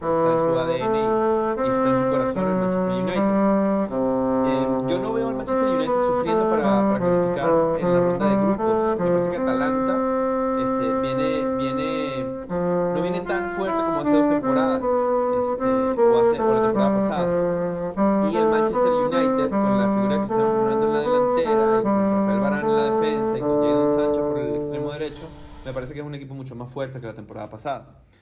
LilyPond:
\new Staff \with { instrumentName = "bassoon" } { \time 4/4 \tempo 4 = 77 e4 a4 c'4 fis4 | g4 c2 c'8 b8 | a8 g8 f8 e8 f8 g8 a8 f8 | c'1 |
f4 f'8 e'8 d'8 c'8 b4 | c'8 ais8 a8 g8 f4 g8 a8 | b8 c'8 g4 a4 b8 a8 | g4 a4 d2 | }